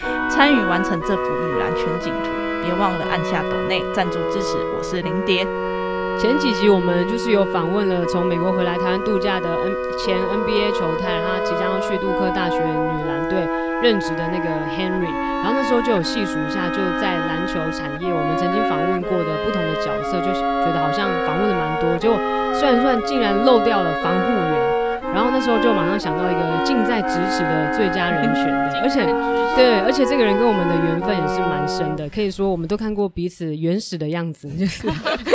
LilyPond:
<<
  \new Staff \with { instrumentName = "flute" } { \time 4/4 \tempo 4 = 60 b'8 cis''8 dis''4 e''4 dis''4 | cis''1 | dis''2. e''4 | fis''4 gis''2 a''4 |
gis''2 f''4 dis''4 | f''4 fis''4 gis''8 fis''8 f''4 | fis''4 gis''4 fis''2 | f''4 fis''4 gis''4 fis''4 | }
  \new Staff \with { instrumentName = "oboe" } { \time 4/4 fis'4 b'2.~ | b'4 ais'2. | b'1~ | b'2. cis''4 |
dis''2 cis''4 c''4 | cis''2 dis''4 cis''4~ | cis''4 c''4 ais'4 gis'4~ | gis'4 ais'4 b'4 ais'4 | }
  \new Staff \with { instrumentName = "clarinet" } { \time 4/4 dis'8 e'8 fis'4 e'4 fis'4 | gis'4 fis'2.~ | fis'2. gis'4 | dis'4 e'2. |
dis'2 f'8 fis'8 gis'4~ | gis'4 ais'4 gis'2 | ais'4 dis'8 f'8 fis'8 f'8 dis'4 | cis'4. fis'4 f'8 fis'4 | }
  \new Staff \with { instrumentName = "bassoon" } { \time 4/4 b,4 b8 ais8 gis4 fis4 | e4 fis2. | b2 ais4 gis4 | b4 e'4 dis'4 cis'4 |
c'2 cis'4 gis4 | cis'4 c'8 ais8 c'4 cis'4 | c'8 ais8 c'8 d'8 dis'8 cis'8 c'4 | cis'4 ais8 dis'8 b8 cis'8 fis4 | }
>>